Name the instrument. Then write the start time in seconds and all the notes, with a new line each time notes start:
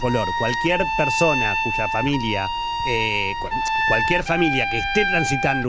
oboe
0.00 A#5
0.69 A5
2.12 A#5
3.50 A5
4.25 G5